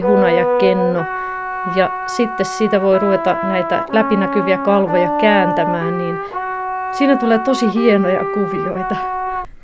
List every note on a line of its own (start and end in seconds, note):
0.00 0.97 B3
0.97 2.90 F#4
2.92 3.88 E4
3.88 4.85 C#4
4.86 5.80 D4
5.80 6.28 G4
6.32 7.75 F#4
7.75 8.72 G4
8.73 9.45 F#4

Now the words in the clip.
hunajakenno. Ja sitten siitä voi ruveta näitä läpinäkyviä kalvoja kääntämään, niin siinä tulee tosi hienoja kuvioita.